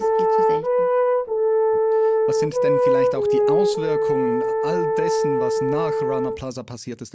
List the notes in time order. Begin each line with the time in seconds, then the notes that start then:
0.00 A4
0.62 B4
1.27 A4
2.52 B4
3.14 G#4
3.73 A4